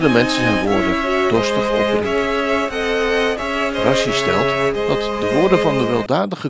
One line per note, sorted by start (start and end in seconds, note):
0.00 0.65 C4
0.00 0.68 D#4
0.00 0.68 D#5
0.00 0.66 G#5
0.65 1.32 C#4
0.65 1.32 C#5
0.65 1.34 E5
0.71 1.03 E4
1.03 1.35 F#4
1.32 2.03 G#3
1.32 2.70 G#4
1.32 1.99 C5
1.32 2.01 D#5
2.03 2.68 C#4
2.03 2.71 C#5
2.03 2.69 E5
2.68 3.36 C4
2.68 3.37 A4
2.68 3.37 D#5
2.68 3.37 F#5
3.37 4.07 C#4
3.37 6.06 G#4
3.37 3.71 C#5
3.37 3.71 E5
3.73 4.06 C5
3.73 4.06 D#5
4.06 4.74 C#3
4.06 4.73 C#5
4.06 4.73 E5
4.73 6.06 G#3
4.73 6.06 C5
4.73 6.06 D#5